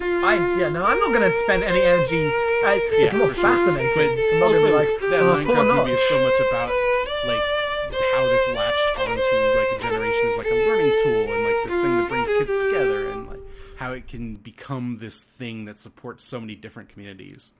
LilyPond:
\new Staff \with { instrumentName = "violin" } { \time 4/4 \tempo 4 = 144 f'2 ais'2 | c''4 ais'2 a'8 g'8 | f'4 ais'4 a'2 | g'4 b'4 c''2 |
b'4 d''2 c''4~ | c''8 d''4 c''16 ais'16 c''4. ais'16 a'16 | ais'4 a'2 ais'4 | f'4 ais'8 gis'8 g'2 | }